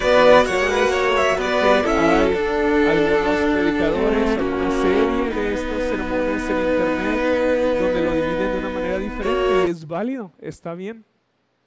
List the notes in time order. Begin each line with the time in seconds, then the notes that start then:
0.00 B3 F#4 B4 D5
0.45 A#3 C#5 F#5
0.69 B4
0.91 C#5
1.16 E5
1.37 B3 B4 D5
1.83 C#4 E4 A4 E5
2.30 D4 F#5
3.92 A3 C4
4.37 A#3 C#4 F#4
5.27 B3 D#4 B4
9.22 A#3 F#4 C#5